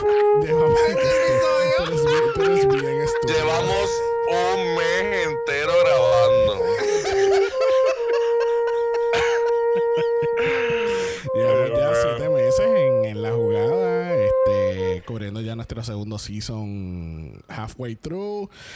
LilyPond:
\new Staff \with { instrumentName = "horn" } { \time 4/4 \tempo 4 = 128 gis'4 ais'4 c''2 | ais'4 g'4 ais'2~ | ais'1 | c''2 ais'8 gis'8 g'4 |
c''4 ais'2.~ | ais'1 | c''4 d''4 c''2 | ais'2 c''4. ais'8 | }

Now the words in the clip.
Llevamos. episodio? Tú eres bien, tú eres bien estúpido. Llevamos un mes entero grabando. Llevamos ya mío. siete meses en, en la jugada, este, cubriendo ya nuestro segundo season halfway through.